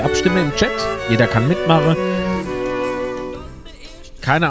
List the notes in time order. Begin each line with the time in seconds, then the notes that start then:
0.00 D4 F#4 A4 F#5
0.24 G#4 B4
0.45 A3 A4 C#5
0.52 E5
0.76 G4
0.98 A#3 F#4 F#5
1.22 E5
1.47 B3 D5
1.71 B4
1.95 F#3 C#5
2.20 A#4
2.35 E4
2.43 B2 D4 F#4 B4